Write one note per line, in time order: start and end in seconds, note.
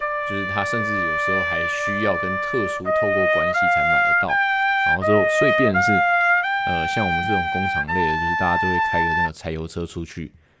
0.00 2.83 D5
2.84 3.53 D#5
3.53 4.25 F5
4.27 4.98 G5
5.00 5.72 D#5
5.73 6.42 F5
6.42 7.85 G5
7.87 9.29 A5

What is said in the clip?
就是它甚至有时候还需要跟特殊透过关系才买得到。然后之后，所以变成是，呃，像我们这种工厂类的，就是大家都会开个那个柴油车出去，